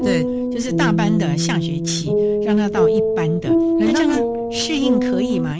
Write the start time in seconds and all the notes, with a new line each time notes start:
0.00 B3
0.68 E3
2.05 G#3
2.73 A3
3.46 E4
4.13 A#3
4.81 B3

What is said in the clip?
对，就是大班的下学期让他到一般的，那这样适应可以吗？